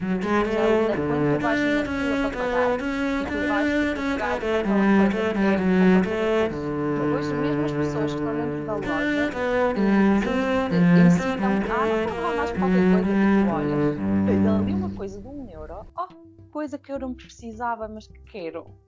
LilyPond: \new Staff \with { instrumentName = "cello" } { \time 4/4 \tempo 4 = 129 fis8 gis8 a4 d4 d'4 | cis'4 b4 cis'4 d'4~ | d'8 cis'8 b8 a8 g4 a8 g8 | fis4 a4 d2~ |
d2. d'4 | b4 g4 c'4 f4 | c'8 g8 a4 ais4 fis4 | g4 d4 g,2 | }